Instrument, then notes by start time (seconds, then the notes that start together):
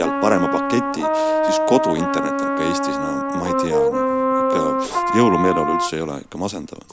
trombone
0.00 C#4
1.01 D#4
1.97 C#4
3.46 C4
3.68 A#3
3.90 C4
4.94 F4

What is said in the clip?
alt parema paketi, siis koduinternet on ka Eestis, no ma ei tea noh ikka jõulumeeleolu üldse ei ole, ikka masendav.